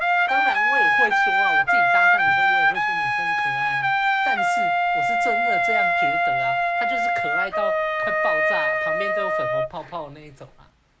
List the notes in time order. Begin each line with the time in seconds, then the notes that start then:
0.00 F5
0.28 G5
0.54 G#5
1.10 G5
1.67 F5
2.18 G5
2.74 G#5
3.83 G5
4.37 F5
7.52 D#5